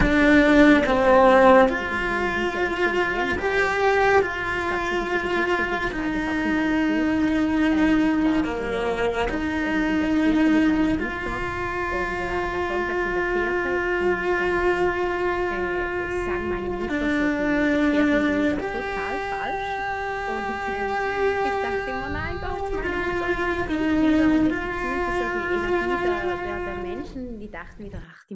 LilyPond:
\new Staff \with { instrumentName = "cello" } { \time 4/4 \tempo 4 = 71 d'4 c'4 f'2 | g'4 f'2 dis'4~ | dis'2 ais4 dis'4~ | dis'4 f'2.~ |
f'1 | d'2 g'2~ | g'2. f'4 | dis'4 f'2. | }